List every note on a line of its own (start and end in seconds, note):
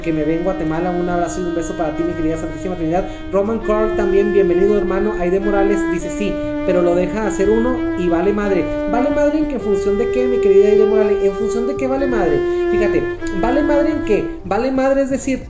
0.00 3.60 D#4
3.61 5.41 F4
5.41 6.00 E4
6.00 7.20 D4
7.23 8.41 E4
8.41 9.59 D4
9.59 11.98 G4
11.98 13.18 F4
13.19 14.39 E4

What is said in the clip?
que me ve en Guatemala. Un abrazo y un beso para ti, mi querida Santísima Trinidad. Roman Carl también, bienvenido, hermano hay de Morales dice sí, pero lo deja hacer uno y vale madre. ¿Vale madre en qué? ¿En función de qué, mi querida Aide Morales? ¿En función de qué vale madre? Fíjate, ¿vale madre en qué? Vale madre es decir,